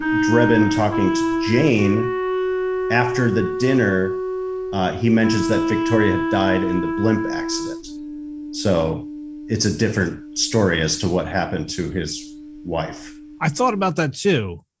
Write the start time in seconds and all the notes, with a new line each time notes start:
0.00 D#4
0.89 E4
1.73 F#4
5.21 E4
7.81 D4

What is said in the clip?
Drebin talking to Jane after the dinner, uh, he mentions that Victoria had died in the blimp accident. So it's a different story as to what happened to his wife. I thought about that too.